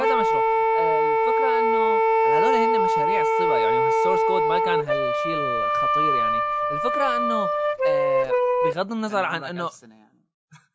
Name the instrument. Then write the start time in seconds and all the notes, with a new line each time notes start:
saxophone
0.00 A4
4.87 D5
7.78 C5
8.27 B4